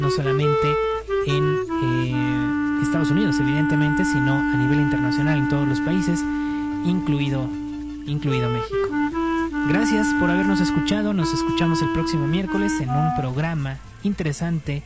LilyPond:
\new Staff \with { instrumentName = "clarinet" } { \time 4/4 \tempo 4 = 145 fis'8 g'8 a'4. g'8 fis'4 | e'4 d'2.~ | d'1~ | d'1~ |
d'1 | a'4 g'8 d'8 e'4 d'4~ | d'2. e'4~ | e'2 dis'4 b4 | }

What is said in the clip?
no solamente en eh, Estados Unidos, evidentemente, sino a nivel internacional en todos los países, incluido, incluido México. Gracias por habernos escuchado, nos escuchamos el próximo miércoles en un programa interesante,